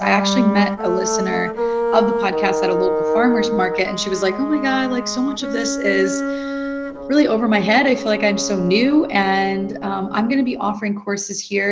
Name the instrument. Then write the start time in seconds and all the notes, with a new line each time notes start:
bassoon
0.00 G3
0.76 A3
1.56 A#3
2.29 D#3
3.84 G#3
5.40 C#4
6.94 C#3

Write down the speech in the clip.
I actually met a listener of the podcast at a local farmers market, and she was like, Oh my God, like so much of this is really over my head. I feel like I'm so new, and um, I'm going to be offering courses here